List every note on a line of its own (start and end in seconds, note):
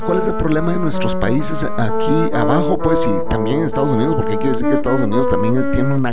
0.00 0.44 A3
0.45 0.91 G#3
0.91 1.37 F#3
1.37 1.83 G#3
1.87 2.30 A3
2.30 2.76 D3
2.78 3.24 E3
3.24 3.70 A2
3.70 4.60 A3
4.60 4.83 D4
4.83 5.06 C#4
5.10 5.53 B3
5.53 5.99 C#4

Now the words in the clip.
cuál es el problema de nuestros países aquí abajo, pues, y también en Estados Unidos, porque hay que decir que Estados Unidos también tiene una